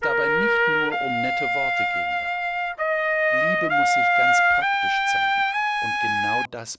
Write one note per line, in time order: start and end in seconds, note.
0.02 0.91 A#4
0.91 2.76 F5
2.77 3.69 D#5
3.69 4.62 F5
4.62 5.53 G5
5.53 6.45 G#5